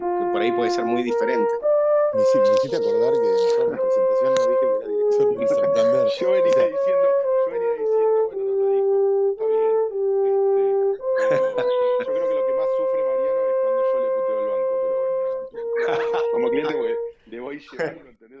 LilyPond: \new Staff \with { instrumentName = "horn" } { \time 4/4 \tempo 4 = 112 f'2 ais'4 d''4 | c''4 ais'2 c''4~ | c''4 gis'4 cis''4. c''8~ | c''8 cis''4 c''8 ais'8 a'4 g'8~ |
g'4. a'4 g'4.~ | g'8 c''4 b'4 c''4.~ | c''1~ | c''4 ais'2. | }